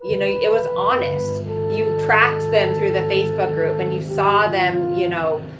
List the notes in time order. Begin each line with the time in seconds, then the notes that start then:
0.00 B4
1.45 A4
4.06 G4
4.44 F4